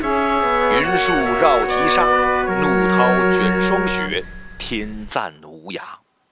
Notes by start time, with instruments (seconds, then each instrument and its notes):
0.00 cello C#4, saxophone G#4, trumpet C#5, oboe E5
0.42 cello B3
0.82 cello A#3, saxophone F#4, oboe F#5
1.24 oboe E5
1.65 cello B3, oboe D5
2.09 trumpet B4
2.45 cello F#3, trumpet A#4, oboe C#5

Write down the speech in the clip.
云树绕堤沙，怒涛卷霜雪，天赞无涯。